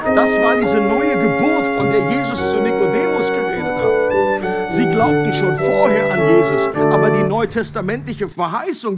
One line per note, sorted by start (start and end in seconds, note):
0.00 0.61 C4
0.00 0.58 D#4
0.00 2.37 G#4
0.00 0.61 D#5
0.61 1.78 C#4
0.61 3.54 C#4
0.61 2.35 F5
1.78 2.37 C#3
2.37 3.54 F#3
2.37 3.52 A#4
2.37 4.10 F#5
3.52 3.80 B3
3.52 6.15 D4
3.52 4.40 B4
3.80 4.09 A3
4.10 4.41 G3
4.10 4.39 A5
4.41 4.69 F#3
4.41 4.70 A4
4.41 5.57 F#5
4.69 4.98 E3
4.69 4.98 G4
4.98 5.58 D3
4.98 5.27 A4
5.31 5.59 F#4
5.57 6.15 G3
5.57 6.15 B4
5.57 6.73 E5
6.15 6.73 A3
6.15 6.73 C#4
6.15 6.44 A4
6.44 6.73 G4
6.73 7.31 D3
6.73 7.31 A3
6.73 7.31 F#4
6.73 7.32 D5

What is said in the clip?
Das war diese neue Geburt, von der Jesus zu Nikodemus geredet hat. Sie glaubten schon vorher an Jesus, aber die neutestamentliche Verheißung